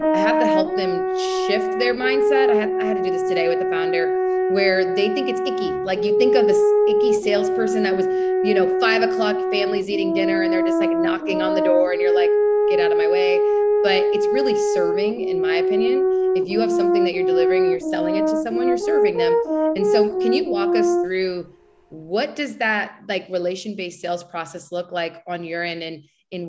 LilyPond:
\new Staff \with { instrumentName = "horn" } { \time 4/4 \tempo 4 = 91 dis'4 fis'2 gis'4 | fis'1~ | fis'4 gis'2 fis'4~ | fis'2. e'4~ |
e'4 dis'4 gis'2~ | gis'2. fis'4~ | fis'4 f'4 fis'4 dis'4 | f'8 gis'8 ais'8 dis'8 gis'8 fis'8 f'4 | }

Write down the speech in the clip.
I have to help them shift their mindset. I had I had to do this today with the founder where they think it's icky. Like you think of this icky salesperson that was, you know, five o'clock, families eating dinner, and they're just like knocking on the door, and you're like, get out of my way. But it's really serving, in my opinion. If you have something that you're delivering you're selling it to someone, you're serving them. And so, can you walk us through what does that like relation based sales process look like on your end, and and